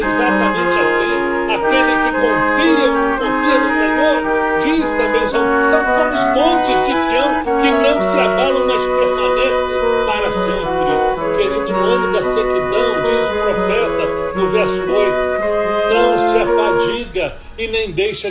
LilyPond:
<<
  \new Staff \with { instrumentName = "flute" } { \time 4/4 \tempo 4 = 113 c''2 ais'2 | c''4 cis''4 c''4 ais'4~ | ais'4 b'4 cis''4 dis''8 e''8 | fis''4 gis''4 fis''8 e''4. |
dis''1 | fis''4 cis''2 dis''4~ | dis''2 cis''2 | dis''2 f''4 cis''4 | }
  \new Staff \with { instrumentName = "oboe" } { \time 4/4 gis'2. g'4 | gis'4. g'8 gis'2 | g'4 gis'4 fis'2 | b'2 cis''4 ais'4 |
b'1~ | b'2 ais'4 b'4~ | b'2. ais'4 | b'4 c''2 ais'4 | }
  \new Staff \with { instrumentName = "clarinet" } { \time 4/4 dis'4 f'2 dis'4~ | dis'4 cis'4 dis'2~ | dis'2 cis'4 b4~ | b8 fis'8 e'8 dis'8 cis'4 fis'4~ |
fis'2. gis'4 | fis'4 gis'4 fis'2~ | fis'4 gis'2 fis'4~ | fis'4 gis'4 f'2 | }
  \new Staff \with { instrumentName = "bassoon" } { \time 4/4 gis8 g8 f8 dis8 cis4 dis4 | gis4 ais4 c'8 cis'8 dis'4 | dis4 gis4 ais4 b8 cis'8 | dis'4 e'4 ais4 fis4 |
b2~ b8 ais8 gis8 fis8 | e8 dis8 e8 cis8 fis4 b,4 | b8 ais8 gis8 fis8 e4 fis4 | b4 gis4 a4 ais4 | }
>>